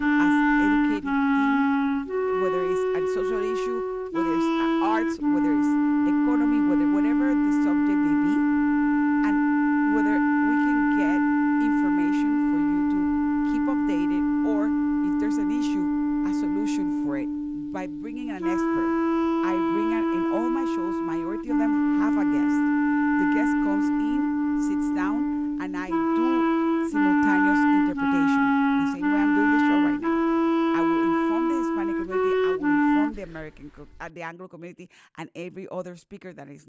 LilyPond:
\new Staff \with { instrumentName = "clarinet" } { \time 4/4 \tempo 4 = 58 d'4 cis'4 fis'2 | e'4 d'2.~ | d'1~ | d'1~ |
d'4.~ d'16 e'2~ e'16~ | e'8. d'2.~ d'16~ | d'4 e'4 d'4 cis'4 | d'4 e'2 fis'8 d'8 | }